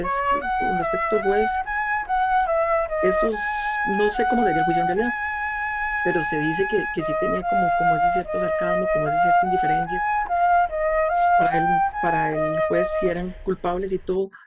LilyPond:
\new Staff \with { instrumentName = "flute" } { \time 4/4 \tempo 4 = 146 cis''4 fis''4 e''4 fis''4 | gis''4 fis''4 e''4 dis''4 | gis''2 fis''2 | gis''1~ |
gis''4 dis''4 f''2 | dis''2 f''4 fis''4 | gis''4 f''4 dis''4 f''4 | g''4 gis''4 dis''2 | }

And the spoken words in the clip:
es con respecto al juez, esos, no sé cómo sería el juicio en realidad, pero se dice que, que sí tenía como, como ese cierto sarcasmo, como esa cierta indiferencia. Para el, para el juez sí eran culpables y todo,